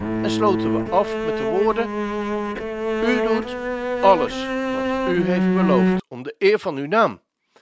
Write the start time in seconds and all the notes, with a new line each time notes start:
0.00 A2
0.86 A3
1.69 G#3
2.59 A3
3.42 B3
4.29 C4
5.15 F#3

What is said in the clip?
en sloten we af met de woorden: U doet alles wat u heeft beloofd om de eer van uw naam,